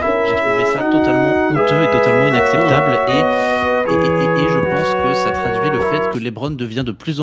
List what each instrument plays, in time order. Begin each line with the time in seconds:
0.00 tuba C#4, trombone E4, horn A#4, trumpet E5
0.41 horn G#4
0.76 trombone D#4, tuba D#4, horn F#4, trumpet F#5
1.54 tuba G#3, trombone G#4, horn B4, trumpet E5
2.31 tuba A#3, trombone F#4, horn C#5
3.08 tuba B3, trumpet D#5
3.48 horn B4
3.85 tuba E3, trombone G#4, trumpet C#5
4.63 tuba F#3, trombone F#4
5.40 horn A#4
5.81 trombone E4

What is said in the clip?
J'ai trouvé ça totalement honteux et totalement inacceptable et et, et- et je pense que ça traduit le fait que LeBron devient de plus